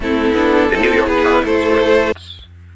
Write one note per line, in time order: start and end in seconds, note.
0.00 0.32 A3
0.00 0.36 C4
0.00 0.72 E4
0.00 1.08 A4
0.32 0.68 B3
0.32 0.71 D4
0.72 1.07 C4
0.72 2.12 E4
0.72 1.06 A4
1.06 1.42 B3
1.06 1.41 G#4
1.06 1.44 B4
1.44 2.12 A3
1.44 2.12 A4
1.44 2.12 C5